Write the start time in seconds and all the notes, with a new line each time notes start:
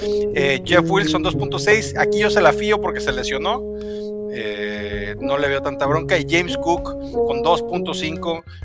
0.00 G#3
0.35 F#3
0.68 E3
0.99 D#3
1.32 C#3
1.94 G#3
5.21 C#4
5.84 C#3
6.48 C#4
7.13 A#3
7.73 F#3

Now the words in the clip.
Eh, Jeff Wilson, 2.6, aquí yo se la fío porque se lesionó. Eh, no le veo tanta bronca. Y James Cook con 2.5,